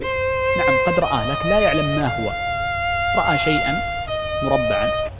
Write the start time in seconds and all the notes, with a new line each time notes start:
0.02 C5
1.01 D#5
2.06 F5
4.07 D#5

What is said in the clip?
نعم قد رآه لكن لا يعلم ما هو. رأى شيئا مربعا